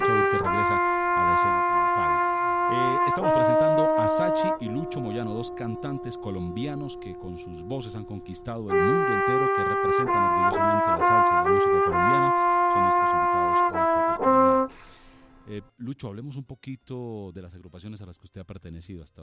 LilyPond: \new Staff \with { instrumentName = "trombone" } { \time 4/4 \tempo 4 = 131 g'4 f'2.~ | f'2. dis'4~ | dis'2 f'2~ | f'1~ |
f'2. g'4~ | g'2 f'4 e'4 | f'4 g'4 f'2~ | f'2 e'4 c'4 | }